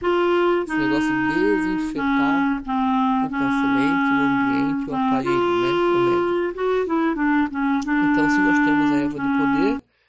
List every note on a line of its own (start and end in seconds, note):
0.01 0.66 F4
0.66 1.94 D#4
1.94 2.59 C#4
2.66 3.29 C4
3.29 4.89 C#4
4.89 5.22 C4
5.23 6.53 F4
6.54 6.86 F#4
6.86 7.15 E4
7.15 7.47 D4
7.50 7.83 C#4
7.83 9.14 D4
9.14 9.79 C#4